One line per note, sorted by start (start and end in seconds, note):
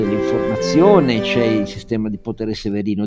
0.00 0.57 C3
0.00 0.56 E4
0.00 0.55 G4
0.00 1.13 C5
0.55 1.14 F3
0.55 1.14 C4
0.55 1.10 A4
1.13 1.70 G3
1.13 1.70 B3
1.13 1.72 G4
1.13 1.68 D5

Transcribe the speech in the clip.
dell'informazione, c'è il sistema di potere severino